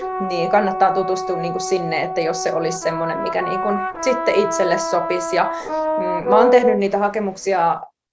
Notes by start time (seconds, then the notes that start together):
0.00 F#4
2.80 E4
3.38 F#4
3.94 E4
5.68 D#4
6.23 B3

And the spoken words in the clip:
niin kannattaa tutustua niin kuin sinne, että jos se olisi semmoinen, mikä niin kuin sitten itselle sopisi. Ja, mm, Mä oon tehnyt niitä hakemuksia